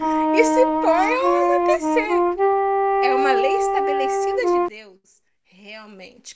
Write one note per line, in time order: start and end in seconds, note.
0.00 1.18 D#4
1.18 1.77 F4
1.78 2.06 D#4
2.06 2.35 F4
2.35 4.39 G4
4.39 4.68 F4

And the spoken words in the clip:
e se põe ao anoitecer. É uma lei estabelecida de Deus, realmente.